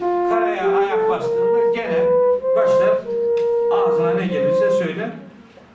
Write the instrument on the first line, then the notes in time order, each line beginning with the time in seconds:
horn
0.00 F4
0.61 G4
0.89 A4
1.20 A#4
1.83 B4
2.40 C5
3.04 A#4
4.28 C5